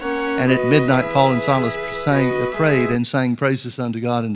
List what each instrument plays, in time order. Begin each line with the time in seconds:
0.00 bassoon A#3, viola C#4 C#5, trumpet F#5
0.44 bassoon B3, viola F#4 B4, trumpet D#5
0.84 bassoon E3, trumpet E5
0.91 viola G#4
2.10 bassoon B3, viola F#4, trumpet D#5
2.50 bassoon G#3, viola G#4, trumpet E5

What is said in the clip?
And at midnight, Paul and Silas sang, uh, prayed and sang praises unto God, and